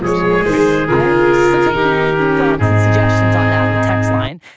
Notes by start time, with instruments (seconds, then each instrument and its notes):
0.00 tuba F3, viola G#3, trumpet G#4, oboe C#5
0.44 tuba D#3, oboe C5
0.87 tuba C#3, viola F4, oboe A#4
1.71 tuba D#3, viola D#4, trumpet G4
2.17 viola C#4
2.57 tuba G#2, viola C4, trumpet D#4, oboe G#4